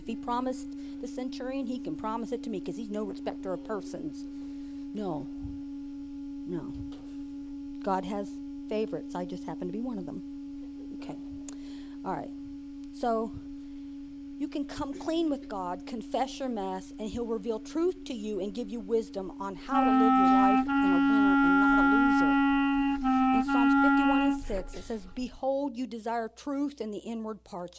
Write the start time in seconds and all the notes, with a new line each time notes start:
0.00 C#4
19.71 C4
20.65 C#4
23.01 C4
23.44 C#4